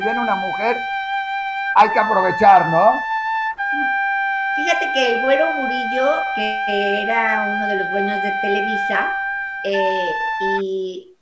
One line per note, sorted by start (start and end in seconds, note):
0.00 1.76 G5
1.79 3.55 A5
3.56 9.72 G5
9.72 10.60 A5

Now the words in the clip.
viene una mujer, hay que aprovechar, ¿no? Fíjate que el Güero Murillo, que era uno de los dueños de Televisa, eh, y